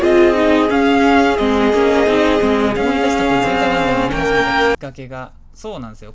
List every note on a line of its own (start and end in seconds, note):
0.00 0.70 C4
0.00 0.34 F4
0.00 4.09 G#4
0.00 0.70 D#5
0.34 0.68 D#4
0.69 1.37 C#4
0.69 1.38 C#4
0.69 1.37 F5
1.37 1.72 G#3
1.37 1.72 C4
1.37 2.73 D#5
1.72 2.06 A#3
1.72 2.07 C#4
2.06 2.40 C4
2.06 2.38 D#4
2.38 2.76 G#3
2.38 2.73 C4
2.75 4.75 C#4
2.75 3.43 C#4
2.75 4.11 F5
3.43 4.11 C4
4.11 4.75 A#3
4.11 4.75 A#4
4.11 4.75 G5